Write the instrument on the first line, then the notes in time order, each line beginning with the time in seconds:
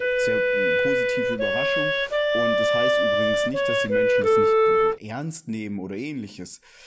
clarinet
0.00 B4
1.38 C#5
2.10 D5
3.53 C#5
3.89 B4
4.23 A4